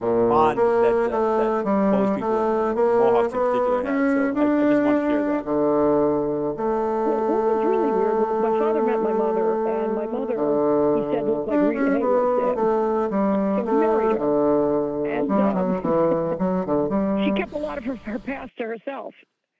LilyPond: \new Staff \with { instrumentName = "bassoon" } { \time 4/4 \tempo 4 = 110 ais,4 ais4 a4 g4 | a4 ais4 b4 cis'4 | d'2 d2 | a1~ |
a2. d4~ | d4 d'8 cis'8 b4 a4 | g4 a4 d2 | g8 fis8 e4 fis8 d8 g4 | }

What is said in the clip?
bond that uh, that Polish people and, and, Mohawks in particular had. So I, I just wanted to share that. Well, what was really weird was my father met my mother, and my mother, he said, looked like Rita Hayworth to him. so he married her. And um, she kept a lot of her, her past to herself.